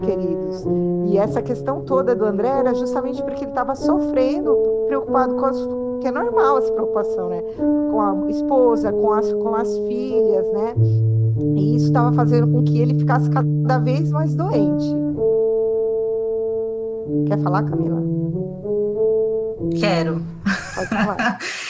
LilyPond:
\new Staff \with { instrumentName = "tuba" } { \time 4/4 \tempo 4 = 95 fis4 f4 cis4 fis4 | b4 cis'4 d'4 a4 | b2 a2 | d'2 gis2 |
a4 a,4 d2~ | d2. d'4 | a2. d4 | e4 fis8 gis8 a4 e4 | }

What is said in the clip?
queridos? E essa questão toda do André era justamente porque ele estava sofrendo, preocupado com as, que é normal essa preocupação, né? Com a esposa, com as, com as filhas, né? E isso estava fazendo com que ele ficasse cada vez mais doente. Quer falar, Camila? Quero. Pode falar.